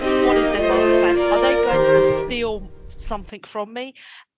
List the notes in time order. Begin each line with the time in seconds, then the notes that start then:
0.00 C4 D#4 G4 D#5
0.32 A#3
0.55 A3 F4 C5
1.12 A#3 A#4 D5
1.67 D#3 G4 C5